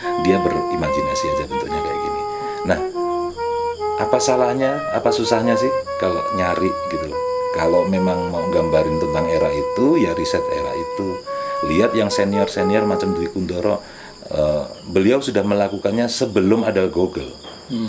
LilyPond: \new Staff \with { instrumentName = "saxophone" } { \time 4/4 \tempo 4 = 144 f'2 c''4. ais'8 | gis'2~ gis'8 fis'8 f'4 | ais'4 gis'2 dis''4 | gis'8 ais'8 c''4 cis''2~ |
cis''4 b'2 ais'4 | b'1~ | b'2. cis''4~ | cis''4 b'8 a'8 gis'2 | }